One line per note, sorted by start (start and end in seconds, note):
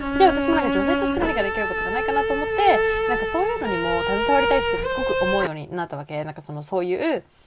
0.00 1.20 C#4
1.25 3.65 A4
3.65 4.84 A#4
4.84 5.44 C5